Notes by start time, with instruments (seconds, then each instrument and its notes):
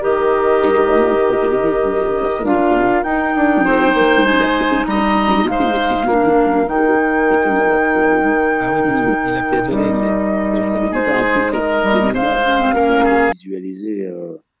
0.00 bassoon D#3, clarinet G4, oboe A#4, flute D#5
2.43 bassoon D4, clarinet F4, flute F5
3.03 bassoon D#4, clarinet D#4, flute G5
3.35 bassoon D4
3.64 bassoon C4, oboe C5
3.93 bassoon A#3
4.23 bassoon G#3, flute G#5
4.85 bassoon G3, oboe D#5, flute A#5
5.45 bassoon G#3, oboe C5, flute F5
6.06 bassoon A#3, clarinet D4, oboe A#4
6.66 bassoon D#3, clarinet D#4, flute G5
9.71 bassoon G3, flute D#5
10.91 bassoon G#3, oboe G#4, flute C5
11.52 oboe A#4, flute D#5
11.82 bassoon G3
12.12 bassoon G#3, oboe C5, flute F5
12.44 clarinet C#4
12.58 clarinet C4
12.72 bassoon A#3, clarinet C#4, oboe A#4
13.04 oboe G#4